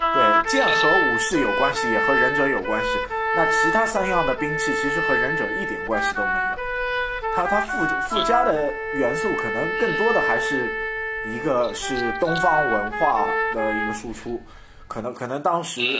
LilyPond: \new Staff \with { instrumentName = "oboe" } { \time 4/4 \tempo 4 = 137 e'4 a'2 b'4 | a'2 b'4 a'4~ | a'4 b'4 a'2~ | a'4. g'8 fis'4 b'4~ |
b'8 a'8 g'8 fis'4 e'4 a'8~ | a'1~ | a'2. g'4 | fis'4. gis'8 a'4 gis'4 | }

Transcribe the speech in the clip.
对，剑和武士有关系，也和忍者有关系。那其他三样的兵器其实和忍者一点关系都没有。它它附附加的元素可能更多的还是一个是东方文化的一个输出，可能可能当时